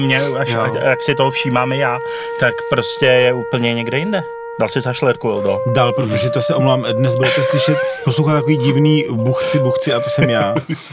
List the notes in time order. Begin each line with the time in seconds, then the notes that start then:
0.00 A#4
5.32 C5
6.08 D5
6.82 C5
7.98 A#4
9.15 C5
9.86 D5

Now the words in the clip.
mě, až, Jo. jak si toho všímáme já, tak prostě je úplně někde jinde. Dal si zašlerku, Ildo. Dal, protože to se omlouvám, dnes budete slyšet, poslouchat takový divný buchci, buchci a to jsem já.